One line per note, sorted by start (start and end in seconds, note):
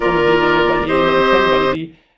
0.00 0.88 A#3
0.00 0.85 F4
0.00 0.88 A#4
0.00 0.86 D5
0.86 1.75 C4
0.86 1.75 G4
0.86 1.75 C5
0.86 1.74 D#5